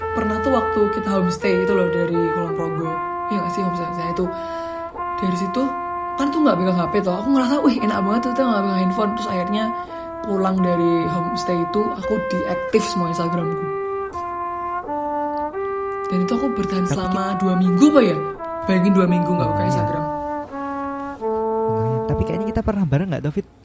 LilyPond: \new Staff \with { instrumentName = "trombone" } { \time 4/4 \tempo 4 = 85 a'2 ais'4 a'8 g'8 | f'2 e'4 f'4~ | f'2 e'4 f'4~ | f'2 e'4 f'4~ |
f'4 c''4 f'4 g'4 | f'4 d'4 g'2 | fis'4 g'4 e'4 d'4~ | d'4 cis'4 a2 | }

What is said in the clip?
pernah tuh waktu kita homestay itu loh dari Kulon Progo. Iya gak sih homestay? Nah, itu dari situ kan tuh nggak pegang HP toh. Aku ngerasa, wih enak banget tuh nggak pegang handphone. Terus akhirnya pulang dari homestay itu aku diaktif semua Instagramku. Dan itu aku bertahan Tapi selama dua minggu apa ya? Bayangin dua minggu nggak buka Instagram. Lumayan. Tapi kayaknya kita pernah bareng nggak David?